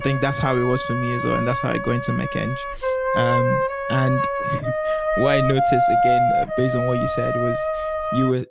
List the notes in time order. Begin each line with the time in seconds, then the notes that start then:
0.00 C#5
2.82 C5
3.68 C#5
4.61 D#5
5.54 F5
6.47 D#5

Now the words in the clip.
think that's how it was for me as well, and that's how I got into MechEng. Um, and what I noticed again, uh, based on what you said, was you were